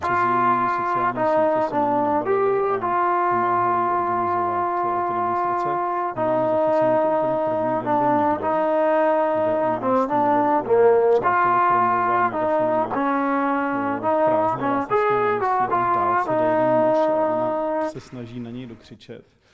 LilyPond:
\new Staff \with { instrumentName = "trombone" } { \time 4/4 \tempo 4 = 107 f'2 dis'4 d'4 | g'4 f'2.~ | f'2. dis'4~ | dis'2 d'4 dis'4~ |
dis'4. c'8 d'4 ais4 | f'2 dis'4 cis'4~ | cis'4 dis'4 cis'8 gis'4 fis'8 | f'4 dis'2. | }